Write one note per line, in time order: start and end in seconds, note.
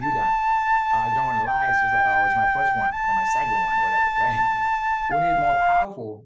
0.00 1.46 A5
1.46 2.91 G5
2.91 5.11 A5
5.11 5.84 F5